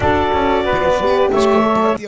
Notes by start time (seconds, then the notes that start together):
0.00 D4 F#4 A4 D5
0.32 C#4
0.63 B3 B4
0.99 G4
1.30 A3 C#5 E5
1.62 A4